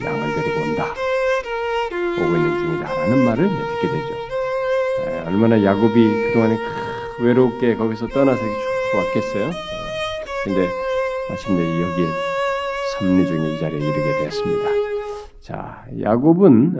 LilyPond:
\new Staff \with { instrumentName = "violin" } { \time 4/4 \tempo 4 = 126 ais'2 c''4 ais'4 | f'2 c''4 ais'4~ | ais'4 c''2 ais'4~ | ais'1~ |
ais'4 c''2. | dis''4. cis''8 c''2 | cis''1~ | cis''4 c''4 gis'2 | }